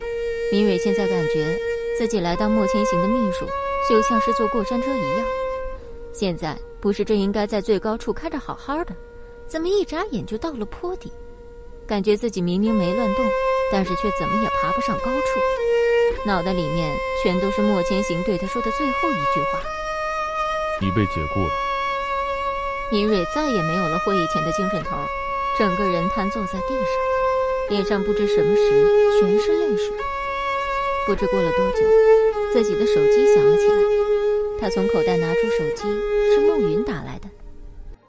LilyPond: \new Staff \with { instrumentName = "viola" } { \time 4/4 \tempo 4 = 52 ais'2 c''4 cis''4 | c''4 ais'2.~ | ais'2. c''4 | cis''4 c''8 ais'8 c''2 |
cis''4 dis''4 cis''2 | dis''4. cis''4. c''4 | gis'2 cis''4 b'8 a'8 | gis'2 ais'4 gis'4 | }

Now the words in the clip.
明蕊现在感觉自己来当莫千行的秘书，就像是坐过山车一样。现在不是正应该在最高处开着好好的，怎么一眨眼就到了坡底？感觉自己明明没乱动，但是却怎么也爬不上高处。脑袋里面全都是莫千行对他说的最后一句话：“你被解雇了。明蕊再也没有了会议前的精神头，整个人瘫坐在地上，脸上不知什么时全是泪水。不知过了多久，自己的手机响了起来，他从口袋拿出手机，是慕云打来的。